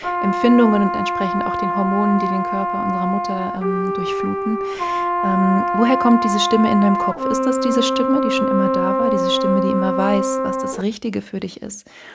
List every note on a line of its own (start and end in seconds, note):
0.03 3.60 F4
3.60 4.78 G4
4.78 7.16 F4
7.16 10.76 C4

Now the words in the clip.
Empfindungen und entsprechend auch den Hormonen, die den Körper unserer Mutter ähm, durchfluten. Ähm, woher kommt diese Stimme in deinem Kopf? Ist das diese Stimme, die schon immer da war, diese Stimme, die immer weiß, was das Richtige für dich ist?